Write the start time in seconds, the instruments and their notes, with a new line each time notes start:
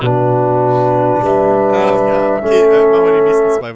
0.00 tuba B2, trombone D4, horn F#4, flute B4
1.20 tuba G3, horn B4, flute E5
2.41 tuba A3, trombone C#4, horn A4